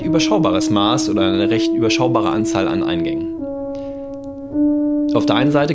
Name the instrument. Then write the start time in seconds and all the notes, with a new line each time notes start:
tuba
0.00 D#4
1.13 E4
3.38 C#4
4.52 D4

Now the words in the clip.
überschaubares Maß oder eine recht überschaubare Anzahl an Eingängen. Auf der einen Seite